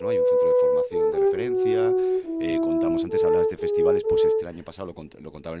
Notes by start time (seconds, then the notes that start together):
0.00 B4
0.91 A4
1.13 G4
1.34 F#4
2.24 E4
3.09 A4
3.58 G#4
4.03 A4